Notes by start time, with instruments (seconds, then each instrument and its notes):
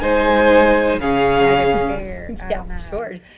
0.00 cello G#3, viola D#4, violin C5 G#5
0.99 cello C#3, viola C#4, violin G#4 F5